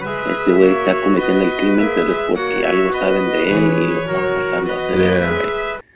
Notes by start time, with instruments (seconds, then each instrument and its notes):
0.00 double bass G#3, clarinet G#4, trumpet B4, violin E5
0.58 double bass A#3, clarinet F#4, trumpet C#5
1.16 double bass B3, trumpet B4, violin D#5
1.77 double bass A#3, clarinet G#4, violin E5
2.06 double bass G#3
2.33 double bass A#3, clarinet F#4, trumpet C#5, violin F#5
2.63 violin E5
2.88 double bass B3, trumpet B4, violin D#5
3.48 double bass E3, clarinet G#4, violin C#5
4.05 double bass F#3, clarinet F#4, trumpet A#4
4.64 double bass B3, trumpet B4, violin D#5
4.94 double bass A#3
5.19 double bass G#3, clarinet G#4, violin E5